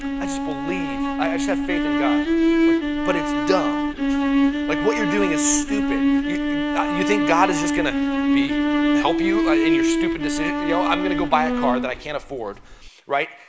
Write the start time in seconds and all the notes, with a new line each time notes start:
0.00 C#4
1.68 D4
2.25 E4
2.80 D4
3.97 C#4
4.52 D4
5.67 C#4
6.22 D4
7.89 C#4
8.48 D4
9.05 E4
10.18 D4
11.30 B3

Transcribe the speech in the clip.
I just believe. I, I just have faith in God. Like, but it's dumb. Like what you're doing is stupid. You, uh, you think God is just going to be help you uh, in your stupid decision? You know, I'm going to go buy a car that I can't afford, right?